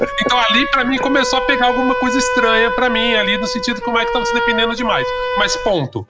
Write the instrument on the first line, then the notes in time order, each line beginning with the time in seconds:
oboe
0.00 C#5
0.95 B4
3.81 A#4
4.77 B4